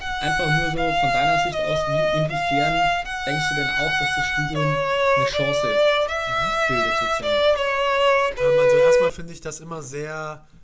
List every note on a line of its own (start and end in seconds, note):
0.00 0.76 F#5
0.77 1.52 F5
1.52 2.28 D#5
2.29 3.04 F5
3.04 4.54 F#5
4.54 5.30 C#5
5.33 6.08 D5
6.08 7.22 E5
7.22 7.56 D5
7.56 8.32 C#5
8.36 9.10 B4